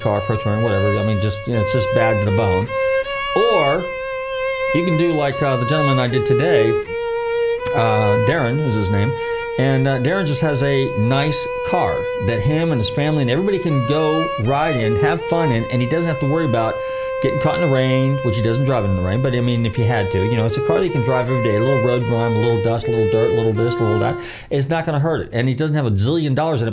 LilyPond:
\new Staff \with { instrumentName = "violin" } { \time 4/4 \tempo 4 = 79 cis''2 c''4 ais'8 c''8 | cis''4 c''2 cis''4 | gis'4 ais'4 b'4 ais'4~ | ais'4 b'2.~ |
b'2 cis''4 dis''8 gis'8 | ais'8 c''2.~ c''8~ | c''2 ais'4 gis'8 ais'8 | c''4 ais'4 a'4 f'4 | }